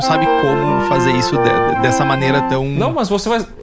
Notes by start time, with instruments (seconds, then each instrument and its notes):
0.00 bassoon C4, clarinet E4, oboe C5, flute G5
0.24 bassoon A#3
0.45 bassoon A3, clarinet F4, flute A5
0.65 bassoon G3, oboe A#4
0.89 bassoon F3, oboe C5
1.11 oboe A4
1.31 bassoon A#3, oboe D5, flute G5
1.73 bassoon C4, clarinet E4, oboe C5
2.17 bassoon F3, clarinet C4, flute A5